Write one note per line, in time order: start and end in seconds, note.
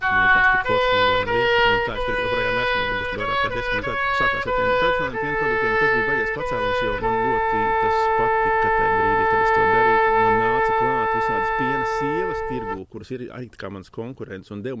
0.01 0.64 F#4
0.64 1.26 B4
1.26 1.89 A#4
1.94 3.19 B4
3.19 3.50 C#5
3.50 3.82 B4
3.82 4.46 C#5
4.46 5.09 B4
5.13 6.38 A4
6.38 7.01 B4
7.01 12.76 A4